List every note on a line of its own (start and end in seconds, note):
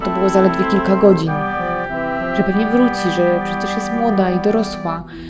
0.00 1.25 A3
0.00 1.24 C4
0.00 1.22 E4
0.00 0.61 A4
0.61 1.24 C5
1.24 1.57 G3
1.24 1.87 B3
1.24 4.99 G4
1.24 1.87 D5
1.57 1.88 F3
1.88 2.18 E3
1.88 2.48 C4
1.88 2.49 E5
2.18 2.50 F3
2.48 4.99 G3
2.48 4.98 B3
2.48 4.99 D5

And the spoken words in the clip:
to było zaledwie kilka godzin. Że pewnie wróci, że przecież jest młoda i dorosła,